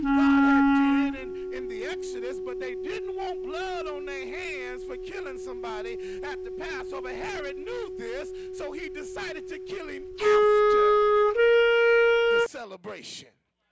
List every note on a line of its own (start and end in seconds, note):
0.00 1.13 C#4
1.13 10.18 F#4
10.20 11.33 G#4
11.35 12.46 A#4